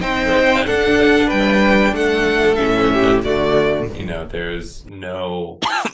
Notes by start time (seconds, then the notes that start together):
0.00 C4 D#4 C5 G5
0.65 D4 A4 F#5
1.27 G3 B4 G5
1.93 A3 A4 F#5
2.55 A2 C#4 E5
2.93 G4
3.23 D3 A3 F#4 D5